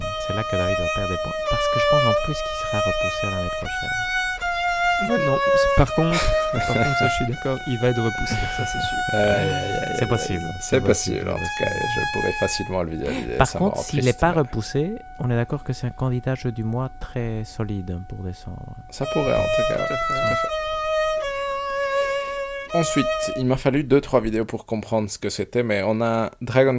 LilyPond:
\new Staff \with { instrumentName = "violin" } { \time 4/4 \tempo 4 = 82 dis''2 d''4 dis''4~ | dis''4 fis''4 f''4 cis''4 | dis''4 f''4 fis''2~ | fis''2.~ fis''8 gis''8~ |
gis''4. fis''2~ fis''8~ | fis''1~ | fis''2 dis''4 e''4 | dis''4 cis''2 dis''4 | }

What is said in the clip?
c'est là que David va perdre des points. Parce que je pense en plus qu'il sera repoussé à l'année prochaine. Ouais, non. Par contre, par contre, ça, je suis d'accord, il va être repoussé, ça, c'est sûr. C'est possible, c'est possible, possible, en tout cas. Je pourrais facilement le visualiser. Par contre, s'il n'est pas repoussé, on est d'accord que c'est un candidat jeu du mois très solide pour décembre. Ça pourrait, en tout cas, Tout ouais. à fait. Tout à fait. Ensuite, il m'a fallu 2-3 vidéos pour comprendre ce que c'était, mais on a Dragon